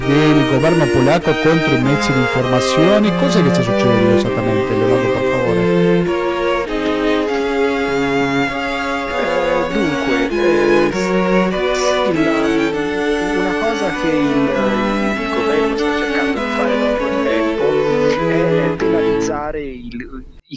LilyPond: <<
  \new Staff \with { instrumentName = "violin" } { \time 4/4 \tempo 4 = 99 dis''4 ais''4 g''4 f''4 | dis''4 d''2 c''4~ | c''2 cis''4 dis''4 | f''1 |
fis''4 gis''4 cis''4 d''4 | e''8 fis''16 g''16 fis''2. | e''2 fis''4 e''8 d''8 | cis''4 b'2 a'4 | }
  \new Staff \with { instrumentName = "violin" } { \time 4/4 ais'2 dis''4 c''4~ | c''2 b'4 g'4~ | g'4 a'4 ais'4 gis'4~ | gis'2 cis''2~ |
cis''4 b'4 ais'4 b'4 | a'2. b'4~ | b'4 a'2 b'4~ | b'8 a'4. gis'4 e'4 | }
  \new Staff \with { instrumentName = "viola" } { \time 4/4 g'4 f'4 ais'4 gis'4 | g'4 gis'4 g'8 f'8 dis'4~ | dis'4 f'2 dis'4 | cis'2 gis'2 |
cis'4 f'4 fis'2 | e'4 d'2.~ | d'4 cis'4 d'8 cis'8 b4 | cis'8 e'8 fis'8 b8 e'8 d'8 cis'4 | }
  \new Staff \with { instrumentName = "cello" } { \time 4/4 dis'4 d'4 dis'4 gis8 ais8 | c'4 f4 g4 c4~ | c4 f4 ais4 c'4 | cis'4 cis4 cis'4 b4 |
ais4 gis4 fis4 b4 | cis'4 d'4. cis'8 b8 a8 | g4 a4 d'4 gis4 | a4 d4 e4 a,4 | }
>>